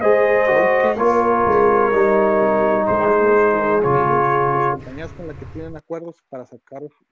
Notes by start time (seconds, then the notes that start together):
0.00 G#3 G#4 C5 D#5
0.47 F#4
0.96 A#3 F4 A#4 C#5
1.45 G#3
1.92 G3 D#4
2.85 G#3 G#4 C5
3.82 C#3 F4 C#5